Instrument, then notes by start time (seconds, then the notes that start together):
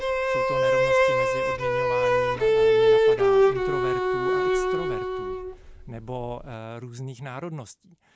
violin
0.00 C5
1.58 B4
2.39 A4
3.18 G4
3.55 F#4